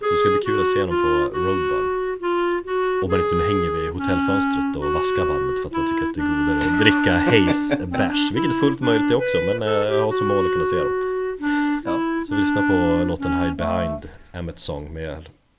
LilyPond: \new Staff \with { instrumentName = "clarinet" } { \time 4/4 \tempo 4 = 137 gis'4 fis'4 f'4 fis'4~ | fis'4 f'4 fis'4 gis'4~ | gis'4 cis'2 fis'4~ | fis'4 e'4 d'2~ |
d'2 c'8 d'8 e'4 | d'4 b'4 a'8 g'8 fis'4~ | fis'2 d'4 e'4 | d'2 cis'4 a4 | }